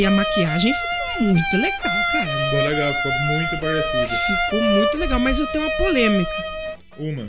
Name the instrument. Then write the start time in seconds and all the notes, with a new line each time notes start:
violin
0.02 D#5
0.46 F5
1.34 G5
1.81 F5
2.24 D#5
2.71 F5
3.62 D#5
4.08 F5
4.50 D5
4.96 D#5